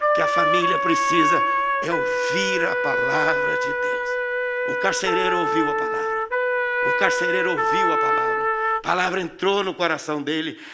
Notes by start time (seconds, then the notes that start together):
0.00 D5
0.61 C#5
1.91 B4
5.05 A4
6.30 B4
7.56 A4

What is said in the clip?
que a família precisa é ouvir a palavra de Deus. O carcereiro ouviu a palavra. O carcereiro ouviu a palavra. A palavra entrou no coração dele.